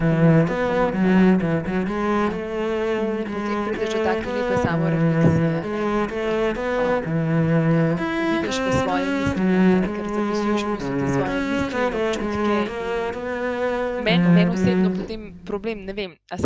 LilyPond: \new Staff \with { instrumentName = "cello" } { \time 4/4 \tempo 4 = 128 e4 b4 fis4 e8 fis8 | gis4 a2 gis4 | a4 b4 e2 | gis4 a4 b4 e4~ |
e4 e'4 c'4 cis'4 | fis4 gis2 cis4 | cis'4 b8 a8 gis4 ais4 | b2 f4 fis4 | }